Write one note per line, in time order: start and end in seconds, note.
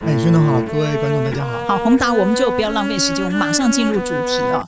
0.01 0.66 A2
0.66 1.32 A3
1.34 1.98 A#3
1.98 2.64 B3
2.66 3.31 C#4
3.31 3.61 D4
3.61 3.94 C#4
3.94 4.60 B3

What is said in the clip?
哎，轩彤好，各位观众大家好。好，宏达，我们就不要浪费时间，我们马上进入主题啊！